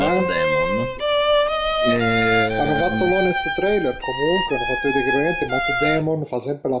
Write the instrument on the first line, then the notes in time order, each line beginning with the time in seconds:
violin
0.00 C5
0.99 D5
1.48 D#5
1.99 F5
2.49 G5
4.01 A#5
4.50 G#5
5.48 F5